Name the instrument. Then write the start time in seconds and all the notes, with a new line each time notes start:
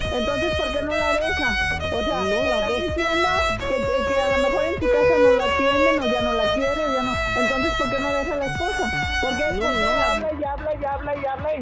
violin
0.00 D#5
0.90 E5
1.21 F#5
1.79 D#5
2.97 E5
3.60 C#5
4.81 B4
5.39 C#5
6.01 D#5
6.59 E5
8.42 F#5
9.60 E5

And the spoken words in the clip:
Entonces, ¿por qué no la deja? O sea, No la estás diciendo que, que, que a lo mejor en su casa no lo atienden o ya no la quiere o ya no. Entonces, ¿por qué no deja a la esposa? ¿Por qué, No, por qué no la- habla y habla y habla y habla y